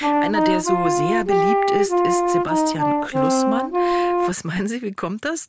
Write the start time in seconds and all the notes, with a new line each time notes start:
0.01 D4
0.31 D#4
0.62 F4
1.25 G4
1.86 F4
2.45 D#4
2.76 D4
3.10 C4
3.69 F4